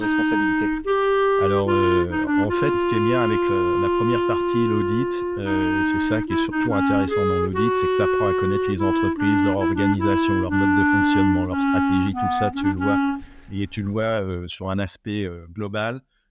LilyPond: \new Staff \with { instrumentName = "clarinet" } { \time 4/4 \tempo 4 = 146 dis'2 g'2 | f'4 dis'8 d'8 f'2~ | f'1~ | f'4~ f'16 dis'2 e'8 dis'16~ |
dis'16 cis'4 gis'4 fis'4.~ fis'16~ | fis'4~ fis'16 e'4 d'4 e'8 d'16~ | d'16 e'4~ e'16 d'2~ d'8 | cis'4. b4 cis'16 d'16 cis'4 | }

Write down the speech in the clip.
responsabilité? Alors, euh, en fait, ce qui est bien avec la, première partie, l'audit, euh, c'est ça qui est surtout intéressant dans l'audit, c'est que tu apprends à connaître les entreprises, leur organisation, leur mode de fonctionnement, leur stratégie, tout ça, tu le vois. Et tu le vois euh, sur un aspect global,